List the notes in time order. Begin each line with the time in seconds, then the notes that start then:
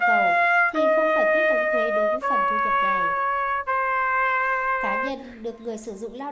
0.00 F5
0.74 D#5
2.21 C#5
3.66 C5